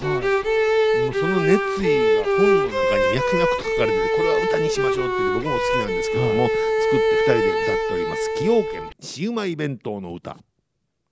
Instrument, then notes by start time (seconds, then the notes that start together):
violin
0.02 F#4
0.22 G4
0.44 A4
1.12 G4
1.83 A4
2.24 G4
2.71 C5
3.15 B4
3.63 A4
4.75 G4
4.96 F#4
5.44 B4
5.86 A4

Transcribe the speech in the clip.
はい。もうその熱意が本の中に脈々と書かれててこれは歌にしましょうって言って僕も好きなんですけども、作って2人で歌っております崎陽軒シウマイ弁当の歌。